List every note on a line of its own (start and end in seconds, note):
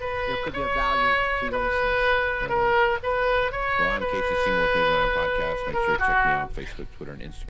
0.00 0.50 B4
0.53 1.51 C#5
1.51 2.48 B4
2.48 2.98 A#4
3.03 3.51 B4
3.51 4.00 C#5
4.00 5.73 B4
5.73 5.98 A#4
5.99 6.48 F#4